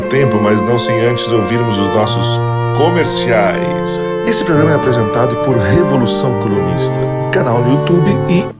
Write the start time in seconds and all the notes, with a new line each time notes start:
0.00 A3 F4 C5
1.01 A#3 D5
1.51 A#4
1.76 A4
2.00 A#2 A#4
3.02 F3 C5
3.50 A4
4.51 F#3 D4 D5
5.51 G3 G4 C5
6.00 A#4
6.50 C3 D#4 A4
7.49 D3 D4 F#4
8.03 C4